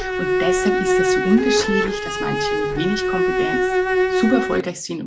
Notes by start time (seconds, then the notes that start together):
0.00 F#4
1.38 G#4
1.62 A4
1.86 G#4
2.76 F#4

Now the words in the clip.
Und deshalb ist das so unterschiedlich, dass manche mit wenig Kompetenz super erfolgreich sind und